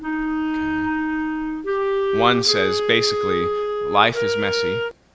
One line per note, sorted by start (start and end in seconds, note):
0.00 1.63 D#4
1.63 2.45 G4
2.45 4.09 G#4
4.13 4.91 A#4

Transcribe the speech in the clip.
Okay. One says basically, life is messy.